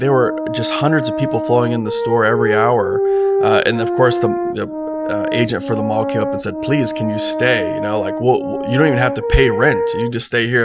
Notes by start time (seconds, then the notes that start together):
0.00 D#4
1.83 A#4
2.24 G#4
2.76 G4
3.64 F4
4.59 D#4
5.51 C#4
6.43 D#4
8.28 C#4
9.19 A#4